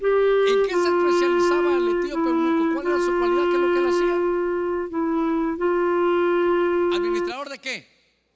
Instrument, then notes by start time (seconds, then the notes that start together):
clarinet
0.00 G4
0.69 F4
2.10 E4
2.81 F4
4.89 E4
5.57 F4